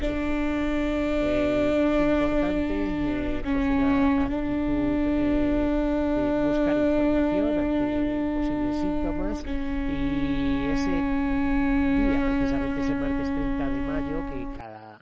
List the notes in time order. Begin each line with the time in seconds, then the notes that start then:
0.00 D4
3.44 C#4
4.29 D4
9.45 C#4